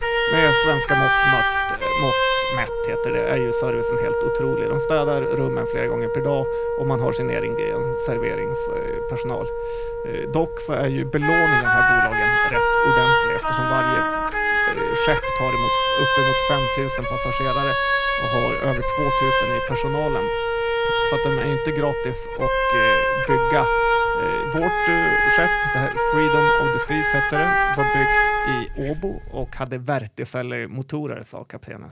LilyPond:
\new Staff \with { instrumentName = "oboe" } { \time 4/4 \tempo 4 = 67 ais'4 g'4 c''4 ais'4~ | ais'1~ | ais'1~ | ais'8 gis'8 fis'8 gis'8 ais'4 dis'4 |
gis'8 ais'8 c''2 cis''4~ | cis''4 c''4 ais'2~ | ais'4 c''4 ais'4. gis'8~ | gis'4 ais'4 gis'8 g'8 gis'4 | }